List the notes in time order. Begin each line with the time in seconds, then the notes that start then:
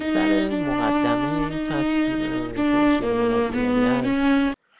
0.00 D#4
0.50 D4
1.50 D#4
2.56 D4
3.02 A#3
3.53 B3
4.03 C#4